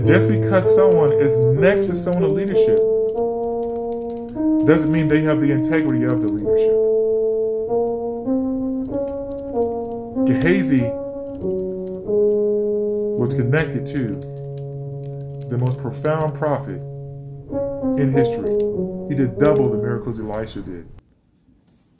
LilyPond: \new Staff \with { instrumentName = "tuba" } { \time 4/4 \tempo 4 = 96 a,4 a4. g8 f8 g8 | a4 ais2 dis'4~ | dis'2~ dis'16 a4.~ a16~ | a16 ais4 c'4 cis'4 ais8.~ |
ais16 c'4 cis'4 fis4 gis8.~ | gis4~ gis16 cis2~ cis8.~ | cis1 | cis'8 c'8 ais8 gis8 fis4 gis4 | }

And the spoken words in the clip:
just because someone is next to someone in leadership doesn't mean they have the integrity of the leadership. Gehazi was connected to the most profound prophet in history. He did double the miracles Elisha did.